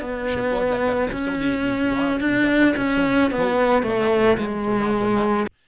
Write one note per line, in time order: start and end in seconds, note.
0.00 1.09 B3
1.11 2.20 C#4
2.20 2.74 D4
2.76 3.31 C#4
3.31 3.82 B3
3.82 4.37 A3
4.37 5.46 G#3